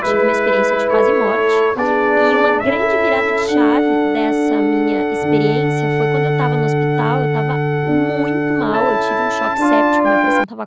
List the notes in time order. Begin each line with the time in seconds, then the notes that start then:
0.00 G#3 E4 B4
0.89 A3 C#5
1.32 A4
1.75 B3 D4 G#4 D5
2.59 C#4 A4 E5
2.66 E4
3.47 D4 F#5
5.22 D3
7.85 D4
8.70 C#4 E4 A5
9.56 D4 F4 D5
10.04 G5
10.24 B4